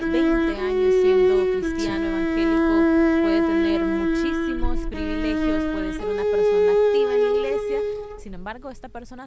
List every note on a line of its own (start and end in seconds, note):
0.00 0.55 E4
0.56 1.62 F#4
1.62 4.89 E4
4.93 5.99 D#4
5.99 8.17 G#4